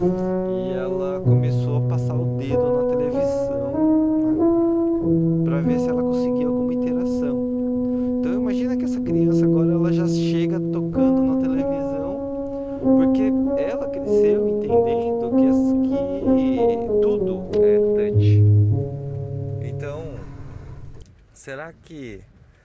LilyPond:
\new Staff \with { instrumentName = "tuba" } { \time 4/4 \tempo 4 = 96 fis2 b,2 | b4 cis'4 dis'4 e'4 | e4 b2.~ | b2~ b8 e4.~ |
e4. c'4 cis'4.~ | cis'8 c'4 cis'4 gis4 ais8~ | ais8 c'4 cis'8 c'8 ais8 gis8 fis8 | gis4 gis,4 cis2 | }